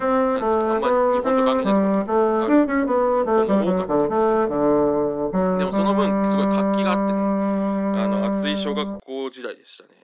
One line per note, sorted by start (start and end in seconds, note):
0.00 0.40 C4
0.40 0.81 A3
0.81 1.22 B3
1.23 1.63 C4
1.63 2.04 G3
2.06 2.47 A3
2.47 2.66 D4
2.66 2.86 C#4
2.86 3.25 B3
3.25 3.45 A3
3.47 3.64 G3
3.64 3.85 F#3
3.88 4.08 D3
4.09 4.48 A3
4.48 5.30 D3
5.32 5.71 F#3
5.71 8.97 G3